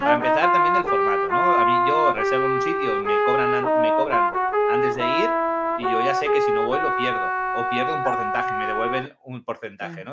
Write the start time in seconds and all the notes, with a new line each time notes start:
0.00 D4
0.21 D#4
0.41 F4
0.86 G4
1.29 F4
2.18 G4
3.04 G#4
3.64 D#4
4.11 F4
4.33 F#4
4.52 G#4
4.99 E4
5.82 F#4
6.25 G#4
6.71 F#4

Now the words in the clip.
Para empezar, también del formato, ¿no? A mí yo reservo en un sitio y me cobran, me cobran antes de ir y yo ya sé que si no voy lo pierdo o pierdo un porcentaje, me devuelven un porcentaje, ¿no?